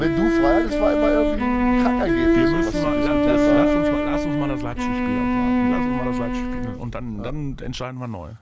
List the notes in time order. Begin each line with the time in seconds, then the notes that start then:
0.00 E4
0.68 D4
1.38 B3
2.06 E4
2.72 D4
4.75 B3